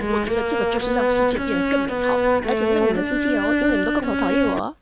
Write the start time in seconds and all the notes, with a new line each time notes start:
0.00 G#3
0.27 A#3
0.81 B3
1.37 C#4
1.88 B3
2.43 A3
2.95 D4
4.03 C#4